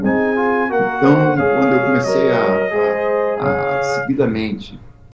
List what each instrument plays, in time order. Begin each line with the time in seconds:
0.00 tuba C4, trombone D#4, horn G#4, trumpet G#5
0.36 trombone F4
0.68 tuba A#3, trombone F#4, horn A#4, trumpet F#5
1.02 horn C5
1.36 tuba G#3, trombone G#4, horn C#5, trumpet F5
2.03 tuba F#3, trombone A#4, trumpet D#5
2.70 tuba G#3, trombone G#4, horn C5
3.40 tuba C#3, horn C#5, trumpet F5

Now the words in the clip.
Né? Então, quando eu comecei a, a, a seguidamente